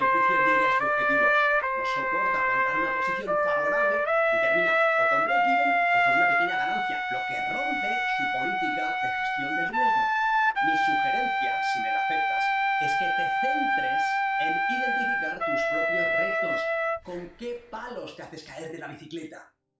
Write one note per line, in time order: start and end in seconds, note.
0.00 0.80 C5
0.80 1.61 D5
1.62 3.24 C5
3.27 4.06 D5
4.06 5.27 E5
5.27 6.47 F5
6.47 9.71 F#5
9.72 10.53 A5
10.55 15.39 G5
15.39 17.02 E5